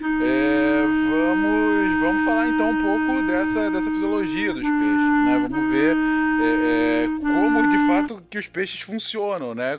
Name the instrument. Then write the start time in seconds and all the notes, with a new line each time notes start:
clarinet
0.00 D#4
4.60 D4
5.49 D#4
7.21 D4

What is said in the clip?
é, vamos, vamos falar então um pouco dessa, dessa fisiologia dos peixes, né? Vamos ver é, é, como de fato que os peixes funcionam, né?